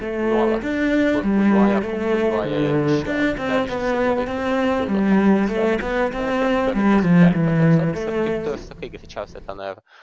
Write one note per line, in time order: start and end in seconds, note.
0.00 0.61 A3
0.62 1.22 D4
1.22 1.82 G3
1.82 2.43 A3
2.43 3.04 D3
3.05 3.36 D4
3.37 3.68 C4
3.68 4.26 B3
4.26 4.87 C4
4.87 5.48 G3
5.48 5.78 A3
5.81 6.12 B3
6.12 6.73 C4
6.73 7.02 G3
7.02 7.33 F3
7.33 7.93 E3
7.93 8.54 A3